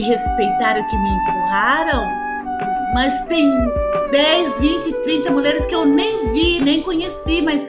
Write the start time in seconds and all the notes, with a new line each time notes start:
0.00 F#5
0.78 A5
1.60 G#5
2.43 F#5
3.26 E5
3.65 D5
4.06 C#5
4.90 B4
5.70 A4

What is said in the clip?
respeitaram, que me empurraram, mas tem 10, 20, 30 mulheres que eu nem vi, nem conheci, mas